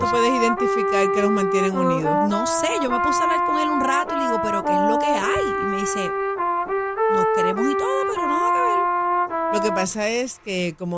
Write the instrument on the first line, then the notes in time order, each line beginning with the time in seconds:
trombone
0.00 F4
0.57 G4
1.73 C4
2.03 D4
2.29 E4
2.89 F4
4.07 E4
4.63 D4
5.22 G4
6.37 F4
6.67 G4
6.96 A4
7.56 G4
8.15 F4
9.29 E4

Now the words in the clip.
cosa. puedes identificar que los mantienen unidos? No sé, yo me puse a hablar con él un rato y le digo, pero ¿qué es lo que hay? Y me dice, nos queremos y todo, pero no nada que ver. Lo que pasa es que, como